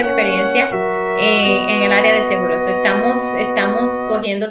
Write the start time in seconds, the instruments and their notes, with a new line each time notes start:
0.00 tuba A#3, trombone C#4, horn C#5, trumpet F#5
0.69 tuba F#3, trombone F#4, horn A#4, trumpet E5
1.43 tuba B3, horn B4, trumpet D#5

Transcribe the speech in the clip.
experiencia en el área de seguros. Estamos, estamos cogiendo